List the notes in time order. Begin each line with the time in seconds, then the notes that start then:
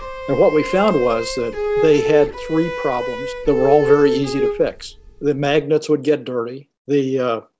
0.00 C5
1.53 G#4
1.91 A4
2.33 B4
3.45 A4
4.23 G#4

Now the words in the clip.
And what we found was that they had three problems that were all very easy to fix. The magnets would get dirty, the uh,